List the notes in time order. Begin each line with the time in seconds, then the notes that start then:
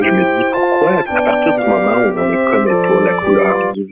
0.00 E4 G4 C5 G5
0.52 F4 A5
1.06 B3 D4 D5 G5
1.57 G4 F5
2.14 C4 C5 E5
2.66 F3 A4 D5
3.22 G3 G4 B4
3.48 F4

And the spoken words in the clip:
je me dis pourquoi, à partir du moment où on ne connaît pas la couleur du